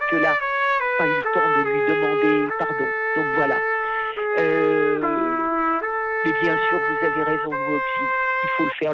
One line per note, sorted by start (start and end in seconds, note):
0.00 0.40 D5
0.40 0.80 C#5
0.80 1.22 B4
1.24 1.64 A4
1.64 2.48 G#4
2.49 4.16 A4
4.17 5.00 G#4
5.02 5.81 E4
5.81 7.48 A4
7.51 8.72 C5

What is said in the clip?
que là, pas eu le temps de lui demander pardon. Donc voilà. Mais bien sûr, vous avez raison, Louis Auxil. Il faut le faire